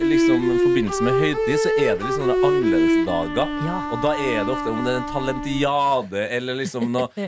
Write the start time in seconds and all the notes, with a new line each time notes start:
0.00 E4
0.40 F4
0.88 G4
1.32 A4
2.00 G4
2.20 F#4
2.62 E4
3.06 D4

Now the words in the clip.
liksom forbindelse med høytid, så er det litt sånne annerledesdager. Ja. Og da er det ofte om det er en talentiade eller liksom noe,